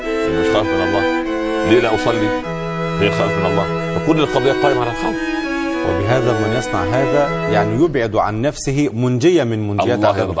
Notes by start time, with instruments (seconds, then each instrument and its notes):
0.00 cello C4, viola E4, violin A4 E5
0.32 violin F#5
0.61 cello B3, violin B4 G5
1.24 cello A3, violin C5 F#5
1.83 cello B3, viola D#4, violin B4
2.42 cello E3, viola G#4, violin E5
4.23 cello D#4, viola F#4, violin F#5
4.81 viola E4, cello E4, violin G#5
5.14 cello D#4
5.43 cello C#4, violin C#5
5.73 cello B3
6.05 cello A3, violin F#5
6.62 cello B3, viola D#4, violin B4
6.92 violin E5
7.25 cello E3, viola G#4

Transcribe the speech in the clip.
لأن مش خايف من الله. ليه لا أصلي غير خائف من الله؟ فكل القضية قائمة على الخوف. وبهذا من يصنع هذا يعني يبعد عن نفسه منجية من منجيات الله يرضى.